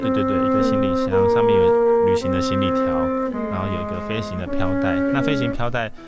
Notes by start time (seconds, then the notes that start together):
0.00 C4
1.10 A#3
2.20 C4
3.32 G#3
4.44 C#4